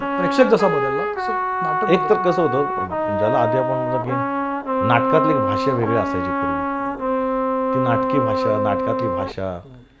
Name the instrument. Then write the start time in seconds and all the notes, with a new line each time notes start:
trombone
0.00 C#4
0.59 G#4
1.15 F#4
2.89 D#4
4.08 C#4
4.64 C4
5.84 C#4
6.98 C4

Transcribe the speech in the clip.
प्रेक्षक जसा बदलला तसं नाटक एक तर कसं होतं ज्याला आधी आपण म्हणतो की नाटकातली एक भाषा वेगळी असायची पूर्वी. ती नाटकी भाषा नाटकातली भाषा